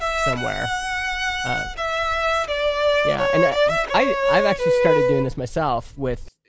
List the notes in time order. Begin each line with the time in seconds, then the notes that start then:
0.00 E5
0.36 F#5
1.77 E5
2.47 D5
3.17 C#5
3.52 D5
3.69 E5
3.88 C#5
4.58 B4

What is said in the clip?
somewhere. Uh, yeah, and uh, I I've actually started doing this myself with